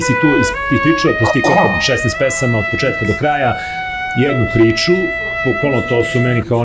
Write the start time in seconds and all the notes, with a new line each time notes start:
0.00 B4
0.54 C#5
1.06 D#5
2.13 E5
3.22 F#5
4.28 E5